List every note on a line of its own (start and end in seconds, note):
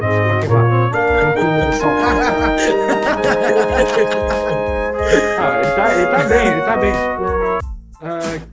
0.00 0.45 G#2
0.00 0.46 C4
0.00 0.23 G#4
0.00 0.45 D#5
0.23 0.45 F#4
0.46 0.92 A#2
0.46 0.69 A#3
0.46 0.91 F4
0.46 0.93 C#5
0.69 0.90 C4
0.90 1.34 A#3
0.90 1.35 D4
0.90 3.15 A#4
0.90 1.36 F5
1.34 1.79 D#4
1.34 1.79 G5
1.79 2.26 D4
1.79 2.24 F4
1.79 2.24 G#5
2.24 4.93 D#4
2.24 2.68 D#4
2.24 2.69 G5
2.68 3.13 G3
2.68 3.15 A#5
3.13 5.37 G#3
3.13 5.39 C5
3.13 4.95 G#5
4.93 6.27 G#4
4.93 5.40 D#5
5.39 5.83 C#4
5.39 6.74 C#5
5.39 6.28 F5
5.83 6.27 B3
6.27 6.72 A#3
6.27 7.39 F#4
6.27 6.72 F#5
6.72 7.18 B3
6.72 7.17 B4
6.72 7.17 D#5
7.17 7.61 F#3
7.17 7.61 A#4
7.17 7.61 C#5
7.41 7.61 E4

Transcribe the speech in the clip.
só que bala, e um pingo de sol. Não, ele tá, ele tá bem, ele tá bem. Ah,